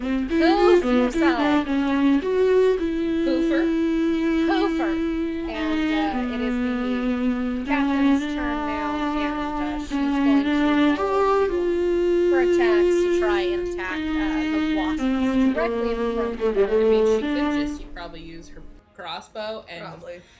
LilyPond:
\new Staff \with { instrumentName = "viola" } { \time 4/4 \tempo 4 = 108 c'8 e'8 f'8 b8 e'8 d'8 cis'4 | fis'4 e'2.~ | e'2 dis'4 b4~ | b4.~ b16 cis'4 d'4~ d'16~ |
d'4.~ d'16 cis'4 d'4 g'16~ | g'8. f'2.~ f'16~ | f'4 dis'2 c'4 | ais4. a16 g16 a4 d'4 | }